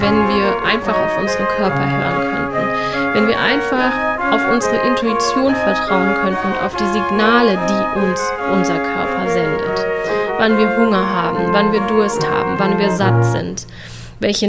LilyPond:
<<
  \new Staff \with { instrumentName = "trumpet" } { \time 4/4 \tempo 4 = 143 cis''2 dis''2 | f''2 dis''4 f''4 | fis''4 gis''4 f''4 dis''4 | cis''4 gis''4 f''4 fis''4 |
gis''2.~ gis''8 fis''8 | f''2. dis''4~ | dis''4 f''4 cis''4 c''4 | cis''4 c''2 ais'4 | }
  \new Staff \with { instrumentName = "flute" } { \time 4/4 gis'4 ais'8 cis''4. c''4 | cis''2 dis''4 cis''4~ | cis''4 dis''4 cis''4 c''4 | cis''4 dis''4 cis''4. c''8 |
cis''2 dis''4 c''4 | cis''1 | c''8 ais'8 c''4 ais'4 a'4 | ais'2 a'4 f'4 | }
  \new Staff \with { instrumentName = "trombone" } { \time 4/4 f'2 dis'4 gis'4~ | gis'1 | ais'4 dis'4 f'8 fis'8 gis'4 | f'4 dis'4 gis'4 fis'4 |
f'2 dis'4 gis'4~ | gis'2 ais'2 | gis'8 fis'8 f'2.~ | f'4 fis'4 f'8 dis'8 cis'4 | }
  \new Staff \with { instrumentName = "double bass" } { \time 4/4 cis'8 c'8 ais8 gis8 fis4 gis4 | cis4 cis'4 c'4 cis'8 c'8 | ais4 c'4 cis'4 gis4 | ais4 c'4 cis'4 dis'4 |
f'4 ais4 c'4 gis4 | cis'4. c'8 ais8 gis8 fis4 | gis4 a4 ais4 f4 | ais4 dis4 f4 ais,4 | }
>>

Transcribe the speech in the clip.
wenn wir einfach auf unseren Körper hören könnten, wenn wir einfach auf unsere Intuition vertrauen könnten und auf die Signale, die uns unser Körper sendet. Wann wir Hunger haben, wann wir Durst haben, wann wir satt sind, welche